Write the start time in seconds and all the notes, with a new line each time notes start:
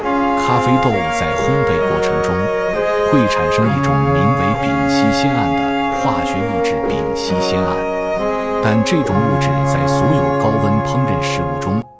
0.00 C#4 F4 G#4 F5
0.46 C4
0.91 A#3 A#4 C#5
1.40 G#3
1.79 F#3 D#5
2.73 G#3 G#4 C5
3.64 C#3 C#5 F5
4.54 C#4 G#4
5.94 C4
6.37 A#3 A#4
6.86 G#3
7.28 F#3 D#5
8.16 G#3 C4 G#4
8.66 C#5
9.11 C#3 F4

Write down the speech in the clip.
咖啡豆在烘焙过程中会产生一种名为丙烯酰胺的化学物质丙烯酰胺，但这种物质在所有高温烹饪食物中，